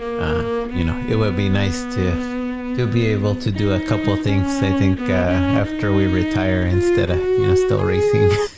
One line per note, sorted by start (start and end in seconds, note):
0.00 0.70 A#3
0.70 3.52 B3
3.55 4.25 D#4
4.25 4.95 C#4
4.98 5.27 B3
5.27 5.62 C#4
5.63 6.69 D#4
6.71 7.06 F4
7.08 7.78 F#4
7.78 8.47 G#4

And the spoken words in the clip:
uh, you know, it would be nice to to be able to do a couple things. I think uh, after we retire, instead of you know still racing,